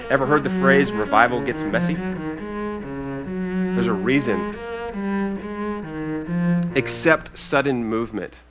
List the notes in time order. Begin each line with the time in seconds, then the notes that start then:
0.00 A#3
0.22 G#3
0.43 F#3
0.84 G#3
1.06 C#4
1.29 C#3
1.50 D#3
1.72 F3
1.96 F#3
2.16 D#3
2.39 G#3
2.83 C#3
3.25 F#3
4.12 G#3
4.53 A#3
4.93 G3
5.42 G#3
5.83 D#3
6.27 F3
6.69 A#2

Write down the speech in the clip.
Ever heard the phrase revival gets messy? There's a reason. Accept sudden movement.